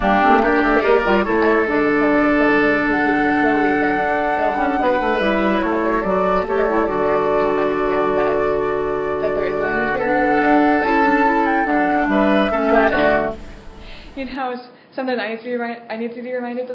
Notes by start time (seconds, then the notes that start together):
0.00 G3 A#3 D4 G4
0.21 A3 C4
0.41 A#3 D4 G4 D5
0.62 A3
0.82 A#3 G4 A#4
1.04 G3 F4
1.24 A3 E4 A4 C#5
1.66 D3 D4 D5
2.89 F#5
3.95 D4
4.57 C#4
4.80 B3 B4
5.00 A3
5.19 G3 E4 E5
5.61 A3 A4 C#5
6.02 F#3 F#4 D5
6.46 A3 G4 C#5
6.68 E4
6.86 D3 F#4 D5
9.60 F#4
9.98 D4 A4 F#5
10.41 D4
10.82 C#4 E4 A5
11.03 D4
11.24 E4
11.45 G5
11.65 D4 F#5
12.07 G3 B4 E5
12.50 A3 C#4 A4
12.73 G4
12.90 D3 A3 F#4 D5